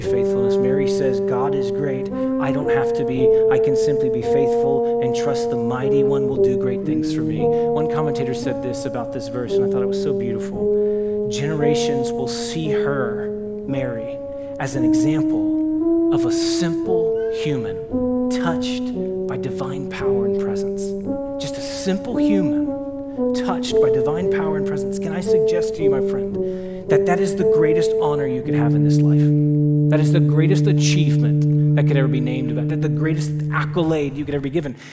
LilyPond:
\new Staff \with { instrumentName = "tuba" } { \time 4/4 \tempo 4 = 57 g2 c'8 ais8 a4 | ais4. gis8 g8 dis8 ais4 | cis'4 g4 gis4 ais4 | gis4 cis'4 dis'4 e'4 |
a4 b4 fis4 g4 | cis'4 d'8 cis'8 b8 a8 g4 | a8 g8 fis8 g8 a4 d4~ | d1 | }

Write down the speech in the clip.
faithfulness. Mary says, God is great. I don't have to be. I can simply be faithful and trust the mighty one will do great things for me. One commentator said this about this verse, and I thought it was so beautiful. Generations will see her, Mary, as an example of a simple human touched by divine power and presence. Just a simple human touched by divine power and presence. Can I suggest to you, my friend, that that is the greatest honor you could have in this life. That is the greatest achievement that could ever be named about, that the greatest accolade you could ever be given.